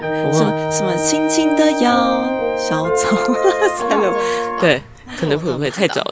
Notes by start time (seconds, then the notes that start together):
0.00 D#3 D#4 A#4 G5
0.94 D#4
1.41 D4
1.87 C4 C5
2.38 A#3
2.83 A3 F4 F5
3.33 D#5
3.77 A#3 A#4 C#5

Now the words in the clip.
我忘了。什么？轻轻的摇小草。对，可能会不会太早？